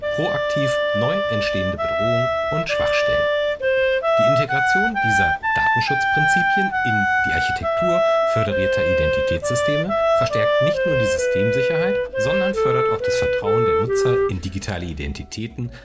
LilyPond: \new Staff \with { instrumentName = "clarinet" } { \time 4/4 \tempo 4 = 134 d''1 | e''2 d''2 | c''4 e''4 fis''4 g''4 | a''4 g''2 fis''4~ |
fis''4 e''2 c''4~ | c''4 d''4 e''4 d''4 | c''4 b'2 c''4 | a'4 b'4 a'4 g'4 | }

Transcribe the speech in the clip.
proaktiv neu entstehende Bedrohungen und Schwachstellen. Die Integration dieser Datenschutzprinzipien in die Architektur föderierter Identitätssysteme verstärkt nicht nur die Systemsicherheit, sondern fördert auch das Vertrauen der Nutzer in digitale Identitäten